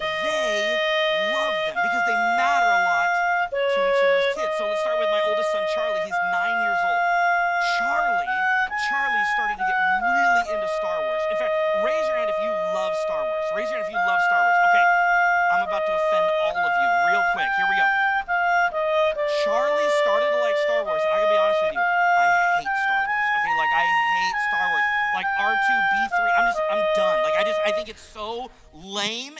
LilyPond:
\new Staff \with { instrumentName = "clarinet" } { \time 4/4 \tempo 4 = 69 dis''2 f''2 | cis''4 dis''2 f''4~ | f''4. fis''8 gis''4 fis''8 f''8 | dis''1 |
f''2 dis''4 f''4 | g''4 f''8 dis''8 d''2 | dis''4 f''4 g''8 gis''8 ais''4 | gis''4 g''4 f''8 dis''4. | }